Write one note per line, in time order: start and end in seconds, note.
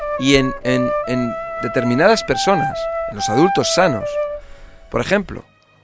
0.00 0.17 D5
0.17 0.59 C#5
0.63 1.03 D5
1.03 2.30 E5
2.31 2.70 G5
2.70 3.13 E5
3.18 3.60 G5
3.60 3.99 E5
3.99 4.42 D5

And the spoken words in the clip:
y en, en, determinadas personas, en los adultos sanos. Por ejemplo,